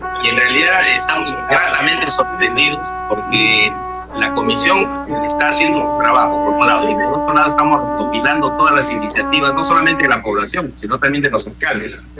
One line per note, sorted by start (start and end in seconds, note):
0.01 4.08 F#4
4.12 5.08 C#4
5.08 9.14 D4
9.15 10.17 C#4